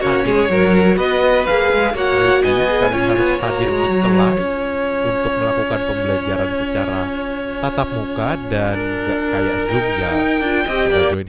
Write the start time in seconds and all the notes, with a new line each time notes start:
0.00 A#3 C#4 F#4 C#5
0.25 G#3 G#4
0.49 F#3 F#4 A#4
0.95 B3 B4 D#5
1.45 A#3 G#4 F5
1.72 G#3
1.93 A#3 F#4 C#5 F#5
2.42 B3 D#5 G#5
2.67 G#4
2.91 C#4 F4 C#5
3.17 B3
3.39 A#3 F#4 A#5
3.68 G#3
3.88 F#3
4.37 C#4 F4 G#5
8.70 D4 A#4
9.68 D#4 G5
10.40 D4 F4
10.65 C4 G4 D#5
10.89 A#3 D5